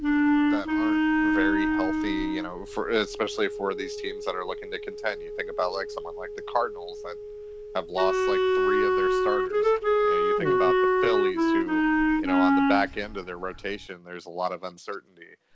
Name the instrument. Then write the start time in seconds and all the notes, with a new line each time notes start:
clarinet
0.00 D4
0.65 D#4
2.46 G#4
7.95 F#4
9.50 G#4
9.62 A4
9.82 G#4
10.41 F#4
11.33 E4
11.64 D#4
12.22 C#4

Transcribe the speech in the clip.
that aren't very healthy, you know, for especially for these teams that are looking to contend. You think about like someone like the Cardinals that have lost like three of their starters. You know, you think Mhm. about the Phillies who, you know, on the back end of their rotation, there's a lot of uncertainty.